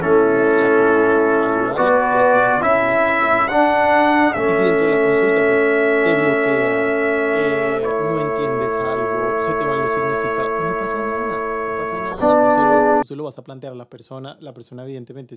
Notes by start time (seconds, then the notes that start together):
0.00 A3 C#4 E4 A4
1.76 B3 F#4 B4 D5
2.61 C#4 E4 A4 E5
3.48 D4 F#5
4.33 A3 C#4 E5
7.81 E4 C#5
12.20 B3 D4 D5
12.60 G#4